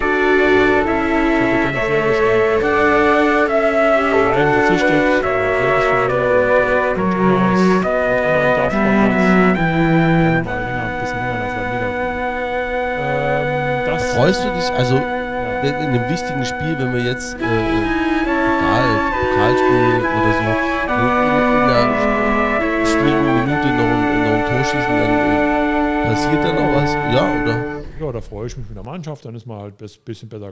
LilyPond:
<<
  \new Staff \with { instrumentName = "trumpet" } { \time 4/4 \tempo 4 = 69 d''4 e''2 fis''4 | e''4 fis''4 e''4 d''4 | cis''4 dis''4 e''4 g''4 | fis''1~ |
fis''1 | gis''4 a''2 gis''4 | fis''4 e''4. fis''16 g''16 fis''4~ | fis''1 | }
  \new Staff \with { instrumentName = "flute" } { \time 4/4 a'2 cis''4 d''4 | e''8. a'8. b'8 cis''4 b'4 | ais'4 b'2.~ | b'1~ |
b'1~ | b'4 cis''4 b'4. cis''8 | d''2 cis''4 a'4~ | a'1 | }
  \new Staff \with { instrumentName = "viola" } { \time 4/4 fis'4 e'4 a'2~ | a'8 g'8 fis'2.~ | fis'2 b4 e'4 | dis'1~ |
dis'1 | e'2 fis'4 e'4 | b2 e'4 d'4~ | d'1 | }
  \new Staff \with { instrumentName = "cello" } { \time 4/4 d'4 cis'4 a4 d'4 | cis'4 d'4 ais4 b4 | fis4 b4 g8 fis8 e4 | b1~ |
b1 | e'8 dis'8 cis'4 dis'4 e'4 | b4 gis4 a4 d'4~ | d'2 d2 | }
>>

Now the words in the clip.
Also ähm, ich hätte gerne auf Virgus und ähm, äh, Leiden verzichtet, oder auf Wirkes viel mehr und äh, manch anderes, manch anderen Dorfsportplatz und wäre nochmal länger, ein bisschen länger in der zweiten Liga geblieben. Ähm, das, freust du dich, also Ja. in einem wichtigen Spiel, wenn wir jetzt, äh, äh, egal, Pokalspiel oder so, in, in, in einer äh, schwierigen Minute noch ein, noch ein Tor schießen, dann äh, passiert da noch Ja. was? Ja, oder? Ja, da freue ich mich mit der Mannschaft, dann ist man halt ein bisschen besser